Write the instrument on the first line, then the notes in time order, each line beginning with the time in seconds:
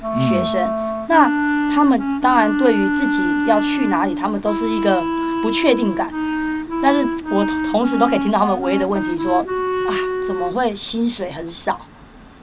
clarinet
0.00 A3
1.08 D4
1.95 C#4
2.19 D4
4.43 E4
6.08 D#4
6.67 E4
7.21 D#4
7.78 C#4
8.33 B3
8.59 C#4
8.90 D#4
9.15 E4
9.44 F#4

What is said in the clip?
学生，那他们当然对于自己要去哪里，他们都是一个不确定感。但是我同同时都可以听到他们唯一的问题说啊，怎么会薪水很少？